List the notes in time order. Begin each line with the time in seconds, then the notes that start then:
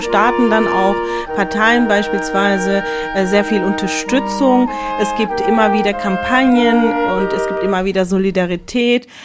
0.00 A#3 D5 A#5
0.06 F4
1.24 D#3 D#4 A#4 G5
3.44 D#4
4.05 G3 A#5
4.66 G#3 C5 G#5
5.27 A#3 G4 G5
5.90 G#3 C5 F5
6.51 A#3 D4 A#4
7.11 D#3 G4 D#5